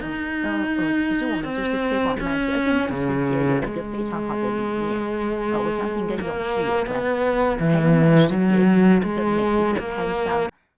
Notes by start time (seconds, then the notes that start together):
0.00 D#4
1.44 C4
2.20 C#4
2.89 C#3
3.65 G#3
6.21 A#3
6.86 B3
7.59 E3
8.29 F#3
9.03 G#3
9.78 A#3